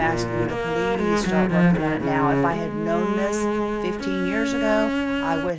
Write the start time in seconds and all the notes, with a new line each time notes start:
0.00 A#2
0.49 A#3
0.98 G#3
1.25 F#3
1.50 F3
1.77 D#3
2.00 C#3
2.52 G#3
3.99 C#4